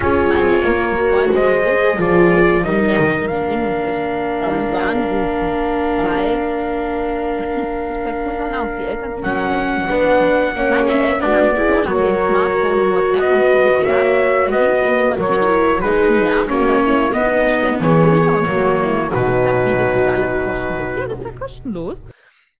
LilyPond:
<<
  \new Staff \with { instrumentName = "trumpet" } { \time 4/4 \tempo 4 = 91 cis''2 dis''4 d''4 | dis''4 f''2.~ | f''1~ | f''2 fis''2~ |
fis''8 e''8 d''4 cis''2 | dis''4 e''4 dis''4 cis''4 | b'4 cis''4 dis''4 cis''4~ | cis''4 b'2. | }
  \new Staff \with { instrumentName = "horn" } { \time 4/4 gis'4 ais'4 c''4 gis'4 | ais'1~ | ais'1~ | ais'2. b'4 |
cis''4 fis'8 gis'8 ais'2 | b'4 cis''4 b'4 ais'4 | gis'4 fis'8 e'8 dis'4 gis'4 | fis'8 e'8 dis'2. | }
  \new Staff \with { instrumentName = "viola" } { \time 4/4 f'4. fis'4 gis'8 f'4 | dis'4 d'2.~ | d'1~ | d'2 cis'4 d'4 |
cis'4 d'8 e'8 fis'2~ | fis'2.~ fis'8 e'8 | dis'4 cis'4 b2 | ais4 fis2. | }
  \new Staff \with { instrumentName = "double bass" } { \time 4/4 cis'8 c'8 ais4 gis4 f4 | g8 dis8 ais2.~ | ais1~ | ais2 fis4 b4 |
ais4 b4 fis2 | b4 ais4 b4 fis4 | gis4 ais4 b4 e4 | fis4 b,2. | }
>>